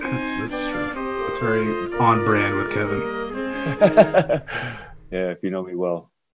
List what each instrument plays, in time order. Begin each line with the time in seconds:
0.00 tuba C4, viola D#4, trumpet C5, oboe G#5
0.49 tuba B3, viola D4, trumpet D5, oboe G5
0.71 oboe F5
0.93 tuba C4, viola G4, trumpet C5, oboe D#5
1.19 tuba A#3
1.39 tuba A3, viola F4, oboe F5
1.65 oboe D#5
1.90 tuba A#3, trumpet A#4, oboe D5
2.64 tuba G#3
2.85 tuba G3, viola A#3, oboe D#5
3.29 tuba G#3, viola C4, trumpet G#4, oboe C5
3.53 viola C#4
3.78 tuba D#3, viola D#4, oboe A#4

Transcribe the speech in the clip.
that's that's true. That's very on brand with Kevin. yeah, if you know me well.